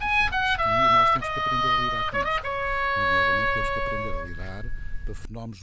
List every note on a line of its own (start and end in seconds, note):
0.00 0.30 G#5
0.31 0.58 F#5
0.58 1.18 E5
1.21 2.12 D#5
2.12 2.24 C#5
2.24 2.39 D#5
2.44 4.25 C#5